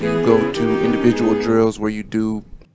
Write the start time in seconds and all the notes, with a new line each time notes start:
0.00 E3 B3 G#4
0.26 C#3 E4
0.53 D#3 A#3 D#4 G4
0.82 B3
0.95 C#4
1.08 G#2 B3 G#4